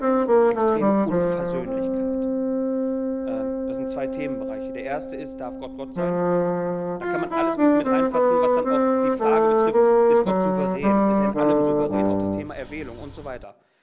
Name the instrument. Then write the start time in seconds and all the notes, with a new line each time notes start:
bassoon
0.00 C4
0.26 A#3
0.54 A3
0.79 G3
1.09 F3
1.62 C4
5.95 F3
6.99 F4
7.30 E4
7.56 D4
7.83 C4
8.11 B3
8.63 C4
9.18 A3
9.71 A#3
10.24 F#3
10.82 G3
11.33 D3
11.89 G2